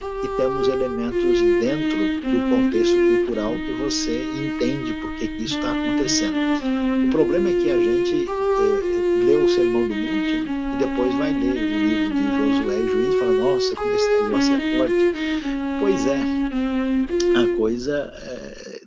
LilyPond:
\new Staff \with { instrumentName = "viola" } { \time 4/4 \tempo 4 = 109 g'2 f'4 dis'4 | c'4 f'4 dis'2~ | dis'2 d'4 dis'8 d'8 | c'4 f'2 g'4 |
f'2 dis'4 cis'4~ | cis'4 dis'4 cis'4 fis'4~ | fis'4 gis'4 cis'8 dis'8 f'8 dis'8 | cis'2 c'4 f'4 | }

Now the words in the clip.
e temos elementos dentro do contexto cultural que você entende por que, isso está acontecendo. O problema é que a gente é, lê o Sermão do Monte né, e depois vai ler o livro de Josué e Juiz e fala: nossa, como esse negócio é forte. Pois é, a coisa é,